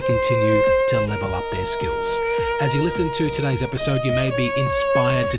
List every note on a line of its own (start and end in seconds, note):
0.00 1.07 C5
1.07 3.75 A#4
3.76 4.30 D#5
4.30 5.36 C#5